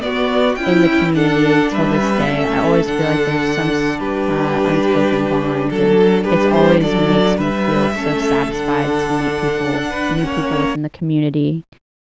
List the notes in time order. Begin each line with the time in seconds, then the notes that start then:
0.00 B3 F#4 D5
0.55 C#4 E4 G5
0.61 E4
1.13 D4 A4 F#5
1.70 G3 B4 E5
1.99 C#4
2.16 B3
2.29 A3 C#4 A4
2.85 D3 D4 F#5
3.98 G3 G4 B4
5.70 F#3 A4
6.23 G3 G4 B4
6.51 C5
6.81 F#3 A4 D5
7.37 G3 B4 E5
7.94 A3 C#4 A4
8.51 D3 D4 F#5
9.61 D4
9.90 B4
10.20 A#3 C#4 C#5